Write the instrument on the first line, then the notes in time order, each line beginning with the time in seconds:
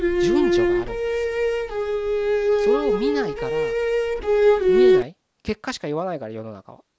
viola
0.00 F4
0.87 A#4
1.69 G#4
3.36 A#4
4.22 G#4
4.60 F#4